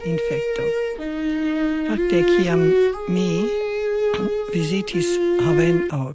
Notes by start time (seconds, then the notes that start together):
0.00 A#4
0.98 D#4
1.96 F4
2.47 F#4
2.93 G#4
4.92 F4